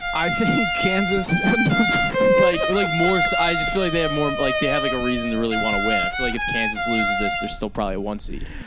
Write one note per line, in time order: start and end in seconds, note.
0.00 1.27 F5
1.27 1.69 G5
1.69 2.11 F5
2.12 2.53 C5
2.53 2.74 D#5
2.74 3.77 F5
3.77 5.46 D#5
5.50 6.12 F5
6.12 6.33 F#5
6.36 6.75 G#5
6.75 7.59 F5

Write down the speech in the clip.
I think Kansas. Like like more I just feel like they have more like they have like a reason to really want to win i feel like if kansas loses this they're still probably a one seed